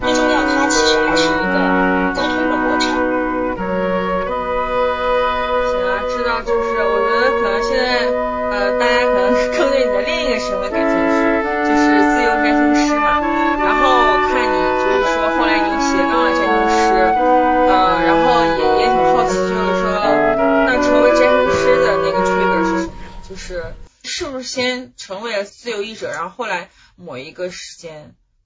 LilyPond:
<<
  \new Staff \with { instrumentName = "flute" } { \time 4/4 \tempo 4 = 84 b'2 ais'4 b'4~ | b'4 cis''4 dis''2~ | dis''4 cis''2 dis''4~ | dis''2. e''4 |
fis''2 a''2~ | a''4 gis''2 fis''4~ | fis''4 gis''4 fis''4 cis''4 | e''4 d''4 cis''2 | }
  \new Staff \with { instrumentName = "oboe" } { \time 4/4 fis'1~ | fis'4 ais'4 b'2~ | b'4 cis''2 b'4~ | b'2. a'4~ |
a'2 d''8 cis''8 d''4 | b'2 cis''2 | b'2. ais'4 | gis'8 ais'8 b'2 ais'4 | }
  \new Staff \with { instrumentName = "clarinet" } { \time 4/4 dis'2 cis'4 dis'4~ | dis'4 fis'2.~ | fis'1~ | fis'2. e'4 |
d'2~ d'8 e'8 fis'4~ | fis'4 e'2. | dis'4 e'4 fis'2 | b8 cis'8 d'8 e'16 fis'16 g'4 fis'8 e'8 | }
  \new Staff \with { instrumentName = "bassoon" } { \time 4/4 b,8 cis8 dis8 e8 fis4 b,4~ | b,4 fis4 b2~ | b4 ais2 b4~ | b2. cis'4 |
d'1 | dis'4 e'8 dis'8 cis'8 b8 a4 | b4 e4 dis8 e8 fis4 | d8 cis8 b,4 e4 fis4 | }
>>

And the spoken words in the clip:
最重要，它其实还是一个沟通的过程。嗯嗯嗯，行啊，知道就是我觉得可能现在。呃，大家可能 更对你的另一个身份感兴趣，就是自由占星师嘛。然后我看你就是说，后来你又斜杠了占星师，呃，然后也也挺好奇，就是说，那成为占星师的那个 trigger 是什么？就是是不是先成为了自由译者，然后后来某一个时间，